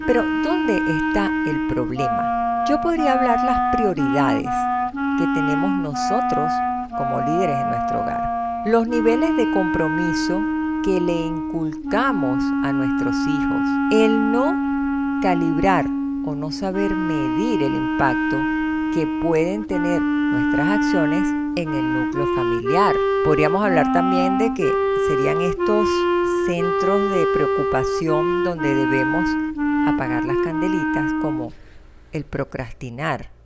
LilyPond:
\new Staff \with { instrumentName = "clarinet" } { \time 4/4 \tempo 4 = 61 dis'2 ais4 b4 | cis'8 b8 cis'4 b4 ais4~ | ais4 dis'2. | cis'1~ |
cis'4 dis'2. | d'2 dis'8 f'8 g'4 | c'4 g'4 f'4 g'4~ | g'8 f'8 dis'4 d'8 dis'16 f'16 dis'4 | }